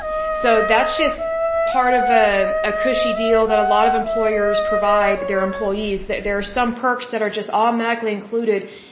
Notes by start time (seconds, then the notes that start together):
0.00 D#5
1.17 E5
1.71 F#5
2.29 D#5
3.14 E5
3.46 F#5
4.04 E5
4.30 D#5
5.15 C#5